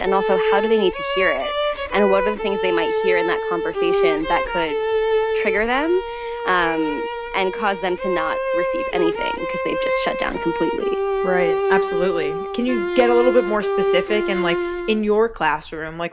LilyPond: \new Staff \with { instrumentName = "violin" } { \time 4/4 \tempo 4 = 128 a'2 cis''4 d''8. cis''16 | b'4 a'2. | g'4 c''8 ais'8 a'2 | ais'1~ |
ais'4 c''2 gis'8 ais'8 | c''2 ais'4 g'4~ | g'2. f'4~ | f'4 g'4 f'2 | }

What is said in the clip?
and also how do they need to hear it and what are the things they might hear in that conversation that could trigger them um, and cause them to not receive anything because they've just shut down completely. Right, absolutely. Can you get a little bit more specific and like in your classroom, like